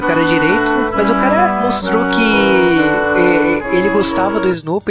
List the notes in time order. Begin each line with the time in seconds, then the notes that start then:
0.00 B3 D4 F#4 B4
0.47 A3
0.91 G3 C#4 E4
1.35 B3
1.80 F#3 C#4 F#4 A#4
2.28 E3
2.70 D3 D4 B4
3.59 C#3 E4 G#4 C#5
4.10 A#4